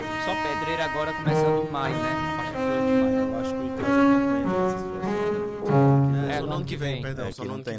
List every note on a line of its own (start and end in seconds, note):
0.00 1.26 D#4
1.26 1.89 D#3
1.90 2.53 D#4
2.53 3.80 C4
3.81 4.44 C#4
4.44 5.06 F#3
5.06 5.69 G#3
5.69 6.32 C#3